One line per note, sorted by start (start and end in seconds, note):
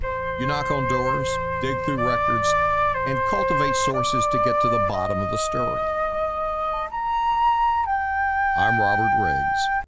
0.02 1.97 C5
1.97 2.93 D5
2.93 3.92 C5
3.93 4.91 D5
4.92 6.89 D#5
6.91 7.86 A#5
7.86 9.82 G5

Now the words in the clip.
You knock on doors, dig through records, and cultivate sources to get to the bottom of the story. I'm Robert Riggs,